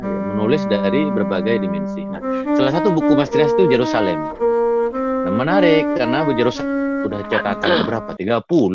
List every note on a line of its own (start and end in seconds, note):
0.01 2.19 G3
2.19 2.44 C4
2.44 2.70 D4
2.70 2.98 D#4
2.98 3.25 D4
3.30 3.79 A#3
3.79 4.33 D#4
4.38 4.91 A#3
4.91 5.45 C4
5.47 6.00 D4
6.00 6.54 D#4
6.54 7.09 C#4
7.10 8.17 G#3